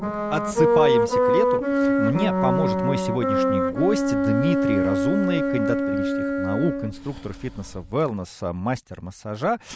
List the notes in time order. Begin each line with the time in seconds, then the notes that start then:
0.00 G#3
0.54 A#3
1.09 B3
1.60 C#4
2.13 F#3
3.19 C4
3.73 C#4